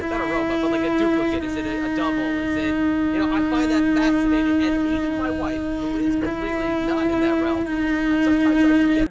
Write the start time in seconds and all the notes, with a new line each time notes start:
0.00 E4
1.40 D#4
6.24 E4
7.66 D#4